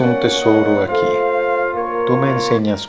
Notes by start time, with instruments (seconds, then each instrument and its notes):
0.00 tuba A#3, trombone C#4, horn C#5, trumpet F#5
0.43 trombone D#4
0.86 tuba A3, trombone F4, horn C5, trumpet F5
1.73 tuba A#3, horn A#4, trumpet C#5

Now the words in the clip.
un tesoro aquí. Tú me enseñas